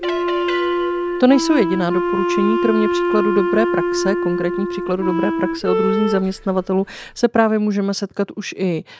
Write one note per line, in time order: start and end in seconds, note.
0.00 1.24 F4
1.27 1.86 E4
1.86 4.95 F4
4.97 5.59 E4
5.61 6.23 A4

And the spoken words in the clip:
To nejsou jediná doporučení, kromě příkladu dobré praxe, konkrétních příkladů dobré praxe od různých zaměstnavatelů, se právě můžeme setkat už i